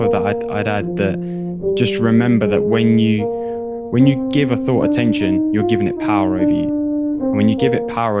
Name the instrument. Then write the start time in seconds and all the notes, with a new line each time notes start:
tuba
0.00 A#3
0.79 F3
1.61 G3
2.40 G#3
3.18 A#3
3.98 C4
4.80 D4
5.19 D#4
5.58 F4
5.96 D#4
6.38 D4
7.20 C4
7.57 A#3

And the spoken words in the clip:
of that, I'd, I'd add that just remember that when you when you give a thought attention, you're giving it power over you, and when you give it power